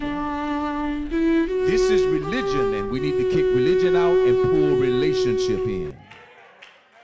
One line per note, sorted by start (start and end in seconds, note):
0.00 1.10 D4
1.11 1.47 E4
1.47 2.22 F#4
2.22 2.96 G4
2.96 5.91 F#4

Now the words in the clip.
glad? This is religion, and we need to kick religion out and pull relationship in.